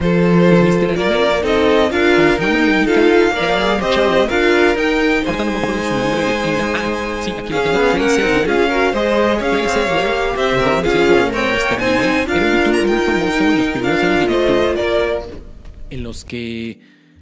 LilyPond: <<
  \new Staff \with { instrumentName = "violin" } { \time 4/4 \tempo 4 = 126 c''2 d''4 dis''4 | f''4 g''4 f''2 | dis''4 f''4 g''4 gis''4~ | gis''2.~ gis''8. f''16~ |
f''8. fis''4 f''4 dis''4 f''16~ | f''4.~ f''16 e''4 f''4 g''16~ | g''8. gis''4 f''4 ais''16 g''4~ | g''4 f''4 dis''4 d''4 | }
  \new Staff \with { instrumentName = "violin" } { \time 4/4 a'2 ais'4 a'4 | ais'2 a'4 d''4 | c''4 ais'2 c''4~ | c''2.~ c''8. gis'16~ |
gis'8. ais'4 gis'8 ais'8 c''4 cis''16~ | cis''4.~ cis''16 c''8 ais'8 gis'4 cis''16~ | cis''8. c''4 ais'2~ ais'16~ | ais'2 c''4 ais'4 | }
  \new Staff \with { instrumentName = "viola" } { \time 4/4 f'2. dis'4 | f'4 dis'4 f'4 ais'8 gis'8 | g'4 f'4 dis'2~ | dis'2.~ dis'8. cis'16~ |
cis'4~ cis'16 dis'8 f'8 fis'8 gis'4~ gis'16~ | gis'8. g'2 f'4 ais'16~ | ais'8. dis'4 f'2~ f'16 | dis'4 f'2. | }
  \new Staff \with { instrumentName = "cello" } { \time 4/4 f2 ais4 c'4 | d'4 dis'2 ais4 | c'4 d'4 dis'4 gis4~ | gis2.~ gis8. cis'16~ |
cis'16 b8 ais8 c'8 cis'4 gis4 cis'16~ | cis'16 c'8 ais4 c'4 cis'4 c'16~ | c'16 ais8 c'4 d'4~ d'16 dis'4~ | dis'4 d'4 a4 ais4 | }
>>